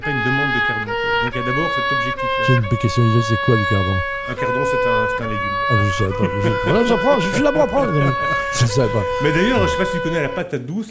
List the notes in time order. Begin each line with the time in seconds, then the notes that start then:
0.02 G#4
0.87 A#4
1.32 C#5
2.17 C5
2.62 C#5
4.37 B4
5.21 C#5
6.09 B4
7.80 C#5
8.68 B4